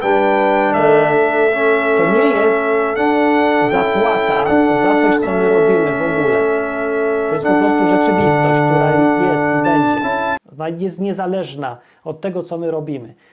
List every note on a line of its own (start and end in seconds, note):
0.00 0.75 G3
0.00 1.51 D4
0.00 0.74 B4
0.00 0.73 G5
0.73 2.96 A3
0.73 10.37 A4
0.73 2.95 E5
1.51 2.96 C#4
2.95 3.70 D4
2.95 3.71 D4
2.95 3.69 F#5
3.70 4.47 C#4
3.70 4.47 E4
3.70 4.44 G5
4.45 5.21 D4
4.45 5.22 D4
4.45 5.19 F#5
5.22 7.42 A3
5.22 7.41 C#4
5.22 7.44 E5
7.41 10.00 D4
7.41 8.16 D4
7.41 9.64 F#5
8.19 8.92 D3
8.92 10.02 D4
9.64 10.37 A5
10.02 10.37 C#4
10.02 10.37 E4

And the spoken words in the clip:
e, to nie jest zapłata za coś, co my robimy w ogóle. To jest po prostu rzeczywistość, która jest i będzie. Ona jest niezależna od tego, co my robimy.